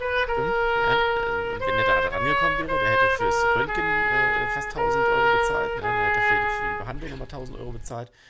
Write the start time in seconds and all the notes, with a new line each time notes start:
0.00 B4
0.27 A#4
1.60 C5
2.10 C#5
2.67 C5
3.18 A#4
3.67 G#4
4.76 A#4
5.81 G#4